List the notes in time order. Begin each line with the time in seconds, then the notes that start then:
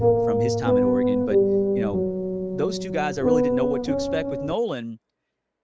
0.00 A#3
0.65 B3
1.29 G3
1.91 F#3
3.23 B3
3.87 C#4